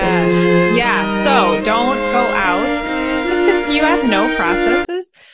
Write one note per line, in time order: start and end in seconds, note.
0.01 0.82 F3
0.01 0.79 F4
0.01 0.81 G#4
0.01 0.81 C5
0.79 1.62 G3
0.79 2.42 D#4
0.79 1.60 A#4
0.79 1.62 D#5
1.60 2.43 G#3
1.60 2.41 C5
1.60 4.07 F5
2.42 2.85 A#3
2.42 2.83 D4
2.42 4.85 A#4
2.83 3.25 C4
2.83 3.23 D#4
3.23 3.63 D4
3.23 3.64 F4
3.63 4.04 A#3
3.63 4.04 D4
4.04 4.44 D#4
4.04 4.45 D#4
4.04 4.45 G5
4.45 4.85 D4
4.45 4.85 F4
4.45 4.85 F5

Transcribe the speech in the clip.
Yes. Yeah. So don't go out. if you have no processes,